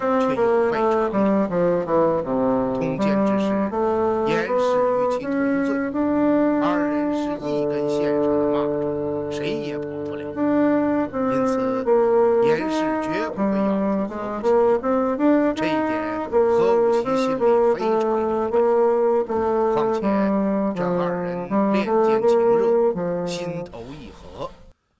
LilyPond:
\new Staff \with { instrumentName = "bassoon" } { \time 4/4 \tempo 4 = 81 c'8 ais8 a8 g8 f8 e8 c4 | g4 a4 b4 cis'4 | d'2 d2~ | d2 d'4 c'4 |
ais4 dis'4 g4 gis8 ais8 | c'8 d'8 dis'4 ais4 c'8 ais8 | a4 ais4 a4 g4 | f4 g8 a8 ais4 f4 | }